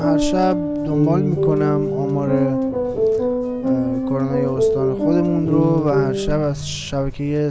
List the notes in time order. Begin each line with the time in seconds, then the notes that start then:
0.00 D4
0.89 D3
1.35 G3
2.26 C4
2.72 B3
2.95 A3
3.18 B3
3.62 C4
4.30 B3
4.56 A3
4.77 G3
4.99 D4
5.46 D3
5.90 G3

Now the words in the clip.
هر شب دنبال می‌کنم آمار کرونا استان خودمون رو و هر شب از شبکه